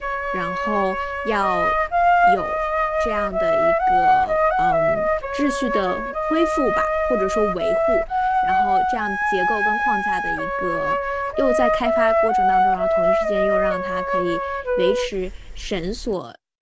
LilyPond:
\new Staff \with { instrumentName = "flute" } { \time 4/4 \tempo 4 = 127 cis''2. dis''4 | f''4 dis''2 e''4 | fis''4 dis''8 fis''8 e''8 dis''8 cis''4~ | cis''4 dis''2. |
e''4 fis''2 gis''4~ | gis''2 cis''2 | dis''4 e''4 fis''4 e''4 | dis''4 cis''2 b'4 | }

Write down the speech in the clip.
然后要有这样的一个嗯秩序的恢复吧，或者说维护，然后这样结构跟框架的一个又在开发过程当中，然后同一时间又让它可以维持神所